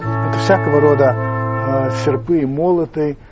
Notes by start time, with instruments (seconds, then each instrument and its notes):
0.00 tuba A2, trombone C#4, horn E4, trumpet A4
1.13 trombone C4